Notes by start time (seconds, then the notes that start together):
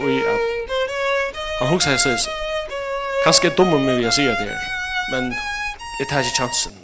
0.00 A#4
0.67 C5
0.87 C#5
1.33 D#5
1.78 F5
2.23 D#5
2.69 C#5
3.57 D#5
4.02 F5
4.46 F#5
5.30 G#5
5.79 A#5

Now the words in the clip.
ui at han husker seg, kanskje er dummer med vi har sier det her, men jeg tar ikke chansen,